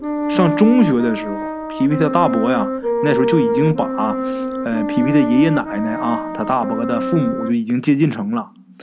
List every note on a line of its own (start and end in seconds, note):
0.00 0.94 D4
0.97 1.87 D#4
1.87 2.81 C4
2.81 3.74 A#3
3.74 4.67 C4
4.71 5.63 D4
5.63 6.57 D#4
6.58 7.52 C4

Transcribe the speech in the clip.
上中学的时候，皮皮他大伯呀，那时候就已经把，呃，皮皮的爷爷奶奶啊，他大伯的父母就已经接进城了，